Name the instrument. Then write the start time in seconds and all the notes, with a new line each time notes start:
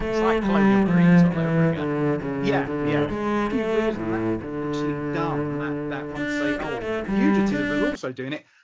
cello
0.00 A3
0.42 G3
0.86 F3
1.34 E3
1.76 D3
2.21 C#3
2.67 D3
3.09 G#3
3.50 A3
3.96 A2
4.41 D3
6.15 D4
6.63 A#3
6.81 A3
7.07 G3
7.51 D4